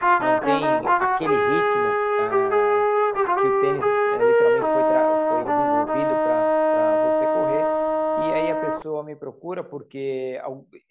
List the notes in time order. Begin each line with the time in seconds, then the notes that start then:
0.01 F4
0.21 D#4
0.42 C#4
0.61 D#4
0.87 F4
1.00 F#4
1.26 G#4
2.31 G4
2.51 G#4
3.15 G4
3.26 F4
3.37 G4
3.81 G#4
4.19 A#4
4.61 D#4
5.46 D4
5.87 D#4